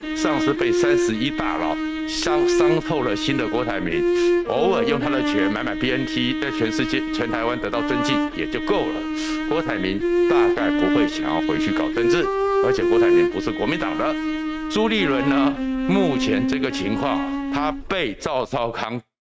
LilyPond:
\new Staff \with { instrumentName = "viola" } { \time 4/4 \tempo 4 = 108 dis'4 f'4 dis'2 | f'4 dis'2 f'4 | ais4 d'4 dis'2~ | dis'2 d'4 dis'4~ |
dis'2 f'4 d'4 | dis'4. f'8 g'4 f'4 | dis'2. cis'4 | c'2 cis'2 | }